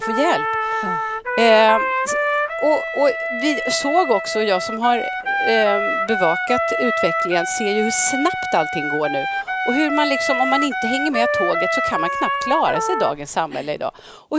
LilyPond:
\new Staff \with { instrumentName = "trumpet" } { \time 4/4 \tempo 4 = 146 a'2. b'4 | c''4 d''4 e''2~ | e''2.~ e''8. fis''16~ | fis''8. g''4 e''4 fis''4 e''16~ |
e''4.~ e''16 fis''2~ fis''16~ | fis''2 g''4 fis''4 | e''2 fis''4 d''4 | e''4 cis''4.~ cis''16 b'16 a'4 | }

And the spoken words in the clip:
får hjälp. Mm. Eh, och, och, vi såg också, jag som har eh, bevakat utvecklingen, ser ju hur snabbt allting går nu. Och hur man liksom, om man inte hänger med tåget så kan man knappt klara sig i dagens samhälle idag. Och